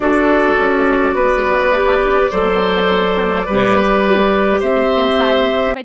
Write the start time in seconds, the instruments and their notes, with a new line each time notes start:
0.00 bassoon D4, clarinet F#4, oboe A4, flute D5
0.57 bassoon C#4
1.14 bassoon B3, oboe B4
1.74 clarinet G4
2.31 bassoon F#3, clarinet A4, oboe C5
3.46 bassoon G3, clarinet G4, oboe B4
4.60 bassoon C4, oboe C5, flute E5